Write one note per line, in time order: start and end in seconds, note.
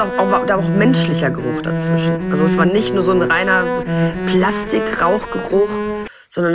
0.00 0.54 B3
0.56 1.38 E3
1.39 1.64 D#3
1.64 2.19 E3
2.19 2.74 F#3
2.77 3.31 B2
3.31 3.86 B3
3.86 4.13 E3
4.14 4.40 F#3
4.40 4.66 G#3
4.66 4.94 A3
4.94 5.22 B3
5.23 5.50 A#3
5.51 6.06 G#3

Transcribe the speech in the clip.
auch, auch, da auch menschlicher Geruch dazwischen. Also es war nicht nur so ein reiner Plastikrauchgeruch, sondern